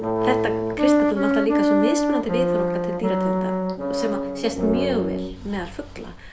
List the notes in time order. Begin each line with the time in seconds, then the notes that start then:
0.00 A2
0.77 D4
1.14 C#4
1.48 D4
2.28 F3
3.01 F#3
3.76 C#3
4.55 F#2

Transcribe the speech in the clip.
þetta kristallum náttúrulega líka svo mismunandi viðhorf okkar til dýrategunda og sem að sést mjög vel meðal fugla.